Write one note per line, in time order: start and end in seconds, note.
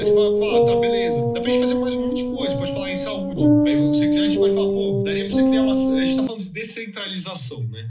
0.00 0.48 G#3
0.50 1.44 A#3
1.44 2.39 B3
2.39 3.36 C#4
3.40 4.34 D4
4.34 5.31 G3
5.32 6.27 C4